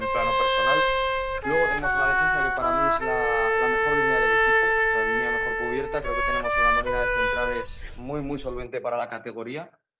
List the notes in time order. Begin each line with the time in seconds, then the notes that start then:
0.00 C5
1.42 G#4
1.81 F#4
2.60 E4
2.99 A4
6.03 C#5
6.43 D5
6.85 B4